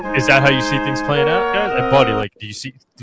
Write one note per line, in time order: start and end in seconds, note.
0.00 1.13 G#3
0.00 1.11 D#4
0.00 1.13 C5
0.00 1.11 G#5
1.11 1.69 A#3
1.11 2.22 A#4
1.11 1.69 C#5
1.11 2.23 F#5
1.69 2.23 C4
1.69 2.23 D#5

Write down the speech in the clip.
Is that how you see things playing out, guys? And Bawdy, like, do you see?